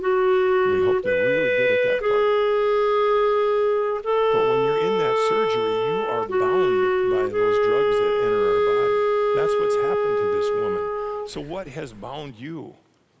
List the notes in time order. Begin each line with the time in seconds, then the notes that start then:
0.00 F#4
1.03 B4
2.00 G#4
4.03 A4
6.29 F#4
7.30 G#4